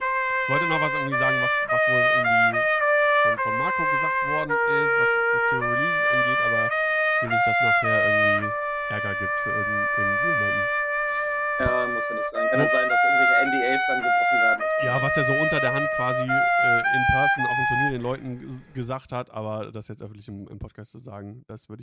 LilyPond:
\new Staff \with { instrumentName = "trumpet" } { \time 4/4 \tempo 4 = 107 c''2 d''4 dis''4 | f''8 dis''8 d''4 c''2 | ais'2 d''2 | dis''4 f''4 dis''4 d''4~ |
d''1~ | d''2 dis''4 f''4 | fis''4 f''4 dis''2~ | dis''4 f''4 g''4 gis''4 | }